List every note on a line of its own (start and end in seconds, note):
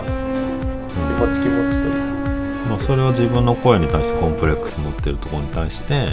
0.00 0.94 C4
0.94 2.81 C#4
2.84 3.73 C4
3.73 4.67 A#3